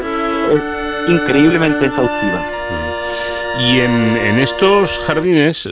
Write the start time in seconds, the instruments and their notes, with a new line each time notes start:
0.00 cello C#4 E4, clarinet A4, oboe E5
0.52 cello D4, oboe F#5
1.91 oboe A5
2.00 cello F4, clarinet D5
2.51 cello A#3, oboe A#5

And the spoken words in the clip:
eh, increíblemente exhaustiva. Y en, en estos jardines